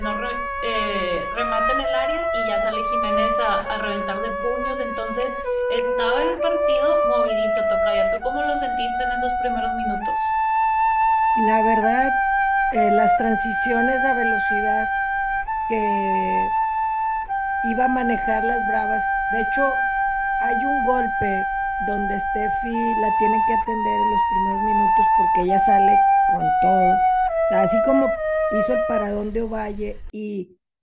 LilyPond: \new Staff \with { instrumentName = "flute" } { \time 4/4 \tempo 4 = 66 cis''4. dis''8 e''4 d''4 | cis''2 b'4 d''4 | e''4 fis''2 a''4~ | a''4 g''4 f''8 g''4.~ |
g''4 a''2 g''4~ | g''1~ | g''4 a''4 ais''4 a''4 | g''4 fis''4 e''4 dis''4 | }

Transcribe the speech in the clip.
no eh, remata en el área y ya sale Jiménez a, a, reventar de puños. Entonces estaba el partido movidito, Tocaya. ¿Tú cómo lo sentiste en esos primeros minutos? La verdad, eh, las transiciones a velocidad que iba a manejar las bravas. De hecho, hay un golpe donde Steffi la tiene que atender en los primeros minutos porque ella sale con todo. O sea, así como hizo el paradón de Ovalle y